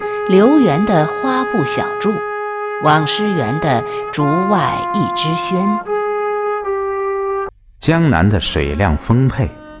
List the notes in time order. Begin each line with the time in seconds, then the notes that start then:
0.00 G#4
4.17 F4
5.85 G#4
6.64 G4